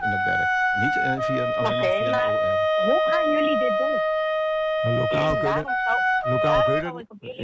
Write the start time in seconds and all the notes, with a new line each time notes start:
0.00 F#5
1.16 D#5
5.66 F#5
6.22 D#5